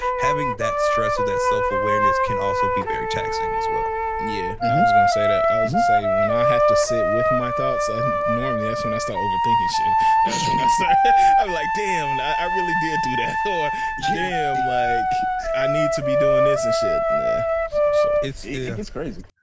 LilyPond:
\new Staff \with { instrumentName = "flute" } { \time 4/4 \tempo 4 = 105 b'4 d''4 b'4 c''4 | b'4 a'2. | f''4 e''4 f''8 e''8 d''4 | dis''4 d''2. |
ais''4 a''4 ais''4 g''4 | a''1~ | a''8 g''16 gis''16 fis''2 e''4 | d''4 e''2 d''4 | }